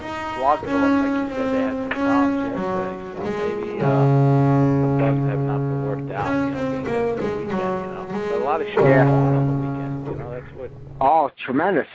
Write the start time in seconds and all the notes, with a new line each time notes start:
0.00 D#4
0.65 C#4
1.29 C4
1.93 C#4
2.55 F#3
3.24 G#3
3.81 C#3
6.23 C#4
6.53 C4
6.86 A#3
7.20 G#3
7.50 F#3
8.13 G#3
8.80 C#3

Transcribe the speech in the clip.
blog talk, like you said, they had some problems yesterday. So maybe uh, some bugs have not been worked out. You know, being that it's the weekend. You know, but a lot of shows Yeah. go on on the weekends. You know, that's what. Oh, tremendous.